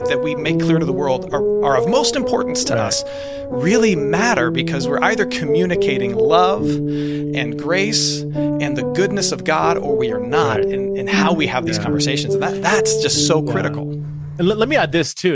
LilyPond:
\new Staff \with { instrumentName = "tuba" } { \time 4/4 \tempo 4 = 137 b4 e4 fis4 gis4 | ais4 b4 cis'2 | b8 a8 gis8 fis8 e4 b4~ | b8 a8 g4 a4 d4~ |
d2. d'4 | b4 fis4 g8 a8 b8 a8 | g2 fis8 e8 d4 | g4 a4 d2 | }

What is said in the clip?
that we make clear to the world are are of most importance to right. us really matter because we're either communicating love and grace and the goodness of God or we are not right. in, in how we have these yeah. conversations. And that that's just so critical. Yeah. And let, let me add this too.